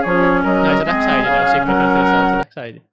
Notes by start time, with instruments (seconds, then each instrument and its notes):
0.00 bassoon F3, clarinet C#4, oboe G#4, flute C#5
0.43 bassoon F#3, oboe A#4, flute D#5
0.85 bassoon G#3, clarinet C4, oboe G#4
1.23 bassoon C#3, clarinet C#4, flute F5
1.64 bassoon F#3, oboe A#4, flute F#5